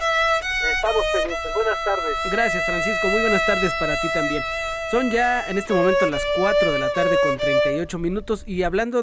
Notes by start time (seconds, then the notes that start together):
0.00 E5
0.41 F#5
0.85 D#5
1.29 E5
5.69 C#5
6.12 D5
6.94 C#5
7.39 D5